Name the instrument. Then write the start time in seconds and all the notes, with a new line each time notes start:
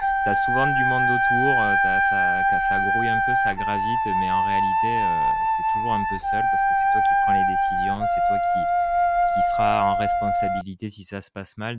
flute
0.00 G5
3.56 A5
6.21 G5
7.98 F5